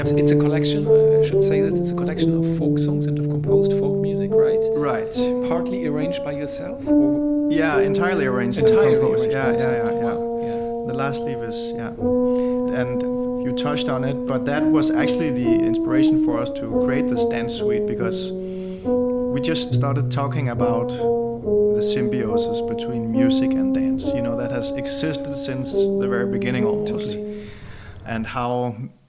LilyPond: \new Staff \with { instrumentName = "tuba" } { \time 4/4 \tempo 4 = 70 d4 a8 g8 f8 e8 d4 | g4 a4 b4 cis'4 | d'4 g4 a4 ais4~ | ais2 b2~ |
b4 dis'8 b8 e'8 dis'8 cis'8 b8 | ais8 gis8 fis4 b4 b,4 | b8 ais8 gis4 ais4 c'4 | cis'2 g4 gis4 | }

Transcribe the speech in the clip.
it's it's a collection. I should say this: it's a collection of folk songs and of composed folk music, right? Right. Partly arranged by yourself, or yeah, entirely arranged entirely and composed. Arranged yeah, yeah, yeah, yeah. Wow. yeah. The last leaf is yeah, and you touched on it, but that was actually the inspiration for us to create this dance suite because we just started talking about the symbiosis between music and dance. You know, that has existed since the very beginning almost. Totally. And how,